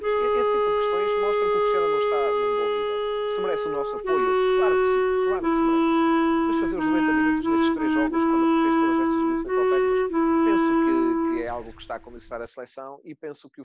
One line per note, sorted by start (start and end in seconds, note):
0.00 4.04 G#4
4.04 5.39 F#4
5.40 6.74 E4
6.75 7.41 D#4
7.41 7.75 E4
7.75 8.09 D#4
8.10 9.44 E4
9.44 10.09 F#4
10.09 11.44 E4